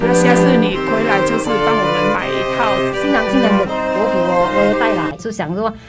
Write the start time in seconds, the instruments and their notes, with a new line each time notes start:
0.00 cello F3, trombone B3, violin D4 G4
0.72 cello D#3, trombone C4, violin G4 C5
1.44 cello D3, trombone F4, violin A4 D5
1.82 violin B4
2.19 cello C3, trombone G4, violin C5 D#5
2.92 cello G4, violin B4 D5
3.28 cello G3
3.47 trombone F4
3.63 cello C4, trombone D#4, violin C5
4.40 cello D#4, trombone F4
4.72 trombone G4